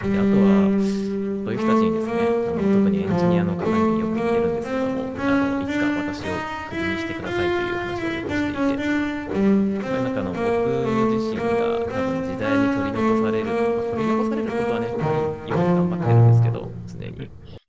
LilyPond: \new Staff \with { instrumentName = "double bass" } { \time 4/4 \tempo 4 = 116 g2. a4 | ais4 g4 f4 a4 | ais4 c'4 cis'4 d'4 | dis'4 e'4 f'4. e'8 |
d'8 cis'8 d'4 g4 c'4 | ais4 a4 ais4 c'4 | cis'4 a4 ais4 a4 | ais4 dis4 f4 ais,4 | }